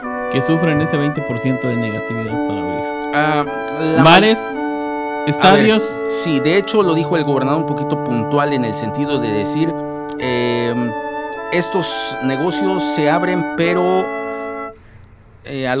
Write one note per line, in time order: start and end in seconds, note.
0.00 1.13 B3
0.00 1.16 F#4
0.00 1.13 B4
0.00 1.15 D5
1.13 2.27 C#4
1.13 2.28 E4
1.13 14.75 A4
1.13 2.28 E5
2.28 3.41 D4
2.28 3.42 D4
2.28 3.41 F#5
3.42 4.53 C#4
3.42 4.54 E4
3.42 4.55 G5
4.53 5.66 D4
4.53 5.67 D4
4.53 5.68 F#5
5.68 6.80 A3
5.68 6.79 C#4
5.68 6.81 E5
6.79 9.06 D3
6.79 10.19 D4
6.79 10.19 F#5
9.08 10.21 D4
10.19 12.48 C#4
10.19 10.76 E4
10.19 11.89 A5
10.76 11.33 D4
11.36 12.49 E4
11.90 12.46 G5
12.47 13.59 D4
12.47 13.60 F#5
13.59 14.73 A3
13.59 14.72 C#4
13.59 14.75 E5